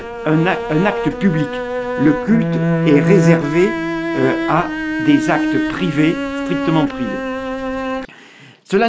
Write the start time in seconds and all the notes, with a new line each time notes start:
0.00 A#3
1.11 B3
2.30 E3
3.41 E4
4.58 D#4
5.74 C#4
6.88 C4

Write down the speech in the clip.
un acte public. Le culte est réservé, à des actes privés, strictement privés. Cela